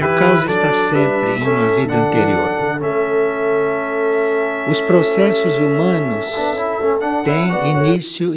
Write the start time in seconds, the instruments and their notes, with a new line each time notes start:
0.00 tuba E3, trombone E4, horn G4, trumpet B4
0.46 tuba F#3, trombone D4, horn A4, trumpet D5
0.92 tuba G3, horn B4, trumpet E5
1.40 tuba A3, trombone C#4, horn A4
1.83 tuba D3, trombone D4, trumpet F#5
2.11 tuba E3
2.33 tuba F#3
2.59 tuba D3
2.78 tuba A3, trombone C#4, trumpet E5
6.35 tuba B3, trombone D4
6.53 tuba C#4, trombone E4
6.80 tuba A3, trombone C#4
7.00 trombone D4, tuba D4, trumpet F#5
7.26 tuba C#4, trombone E4
7.49 tuba B3, trombone F#4, horn D5
7.73 tuba A3, horn C#5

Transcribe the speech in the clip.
a causa está sempre em uma vida anterior. Os processos humanos têm início